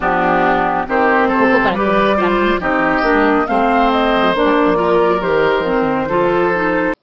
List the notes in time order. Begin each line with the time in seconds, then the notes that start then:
0.00 F3 B3 D4 G4
0.87 D#3 C4 G4 C5
1.28 C3 A4
1.69 G3 B4 D5
1.76 G4
2.16 F4 C5
2.60 C4 D#4 G4 D#5
3.02 A#3 D4
3.47 A3 C4 C5 F5
3.91 D#5
4.34 A#3 D4 D5
4.75 F4 A#4
5.20 D#3 G4 C5
5.64 C4
6.09 F3 F4 A4
6.55 D#4